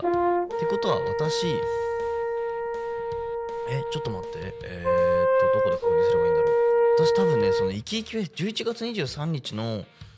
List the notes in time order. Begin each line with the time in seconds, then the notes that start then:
0.02 F4
0.49 A#4
4.83 C5
5.82 A#4